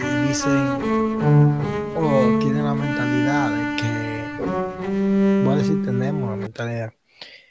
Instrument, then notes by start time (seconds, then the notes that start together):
double bass
0.01 D4
0.39 C#4
0.80 A3
1.21 D3
1.62 G#3
2.01 A3
2.79 D4
4.45 F#3
4.82 G3